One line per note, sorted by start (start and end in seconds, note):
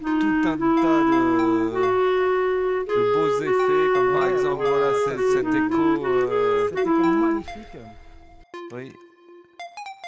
0.00 0.57 D#4
0.57 1.71 E4
1.71 2.85 F#4
2.86 3.43 G#4
3.43 4.56 F#4
4.56 5.13 G#4
5.14 5.41 F#4
5.41 5.68 D#4
5.68 5.97 E4
6.00 6.26 F#4
6.26 6.69 G#4
6.72 6.83 F#4
6.83 7.41 E4